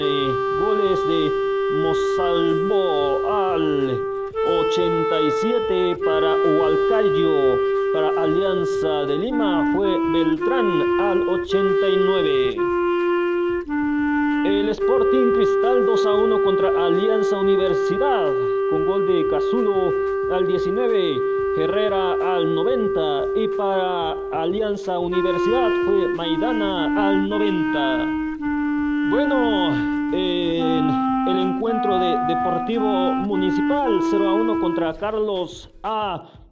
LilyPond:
\new Staff \with { instrumentName = "clarinet" } { \time 4/4 \tempo 4 = 55 g'1 | a'4. g'2~ g'8~ | g'8 d'8 e'8 f'4 g'4 f'8~ | f'8 d'4 g'2~ g'8~ |
g'1~ | g'2. f'4 | dis'8 d'8 dis'4 d'2 | c'4 b4 c'8 d'8 e'4 | }